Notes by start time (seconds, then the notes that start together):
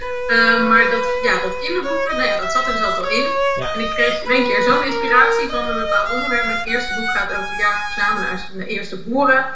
0.00 B4
1.83 C#5
2.09 D#5
2.42 E5
3.03 C#5
3.61 D#5
4.25 B4
4.87 A#4
5.49 D#5
6.06 F5
6.66 F#5
7.29 G#5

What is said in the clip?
Uh, maar dat, ja, dat kinderboeken, nou ja, dat zat er dus altijd al in. En ik kreeg een keer zo'n inspiratie van een bepaald onderwerp. Mijn eerste boek gaat over jagerverzamelaars en de eerste boeren.